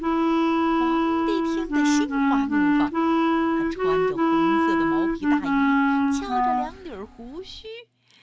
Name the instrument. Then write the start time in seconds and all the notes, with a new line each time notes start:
clarinet
0.00 E4
1.67 D4
2.07 C#4
2.48 D4
2.91 E4
3.75 F#4
4.14 E4
5.19 D4
5.41 C#4
6.25 B3